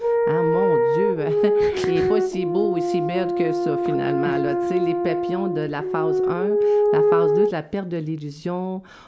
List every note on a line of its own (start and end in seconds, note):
0.00 1.15 A#4
1.16 1.72 G#4
1.72 2.30 F#4
2.31 5.77 F4
5.78 6.36 F#4
6.36 7.51 G#4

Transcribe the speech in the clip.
Hein, mon Dieu, il n'est pas si beau et si belle que ça, finalement. Là. Tu sais, les papillons de la phase 1, la phase 2, la perte de l'illusion.